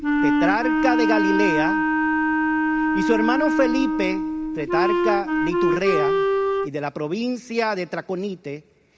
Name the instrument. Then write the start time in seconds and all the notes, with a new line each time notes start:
clarinet
0.00 D4
0.57 D#4
4.67 F4
5.23 D#4
5.49 F4
5.81 G4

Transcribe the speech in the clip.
tetrarca de Galilea, y su hermano Felipe, tetrarca de Iturrea y de la provincia de Traconite,